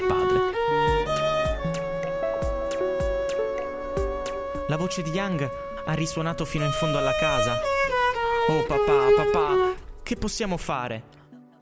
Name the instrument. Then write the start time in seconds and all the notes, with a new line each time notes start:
violin
0.00 F#4
0.53 A#4
1.05 D#5
1.58 C#5
6.58 D#5
7.63 C#5
7.89 B4
8.13 A#4
8.71 G#4
9.47 F#4